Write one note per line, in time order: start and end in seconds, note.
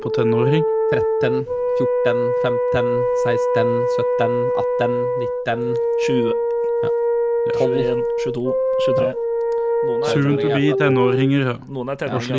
0.00 1.46 A4
1.46 5.48 B4
5.49 8.41 A#4
8.44 9.13 C5
9.13 10.23 A#4
10.25 10.59 G#4
10.59 11.32 G4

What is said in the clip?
på tenåring? 13, 14, 15, 16, 17, 18, 19 20, Ja. 21, 22, 23. Noen er, Soon to be tenåringer. noen er tenåringer